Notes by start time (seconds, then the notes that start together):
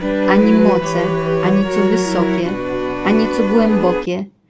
0.00 G3 D4 B4
0.39 F#3 E4
0.60 F#4
0.79 E3 G4 C#5
1.62 F#3 F#4 A#4
2.04 E4
2.42 B2 D4 F#4 B4
3.26 B3
3.65 G#4